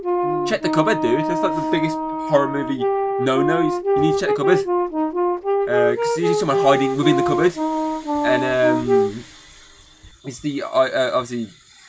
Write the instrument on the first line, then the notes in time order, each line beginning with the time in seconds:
saxophone
0.00 F4
0.58 D#4
2.76 G4
3.30 F4
3.82 G4
4.24 G#4
4.38 G4
4.63 F4
4.89 D#4
5.12 F4
5.42 G4
5.68 G#4
5.94 A#4
6.18 G#4
6.46 G4
6.97 F4
7.52 D#4
8.03 D4
8.59 D#4
8.85 G4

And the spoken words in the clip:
Mm. Check the cupboard, dude. That's like the biggest horror movie no nos. You need to check the cupboard. Because there's usually someone hiding within the cupboard, and um, it's the uh, uh, obviously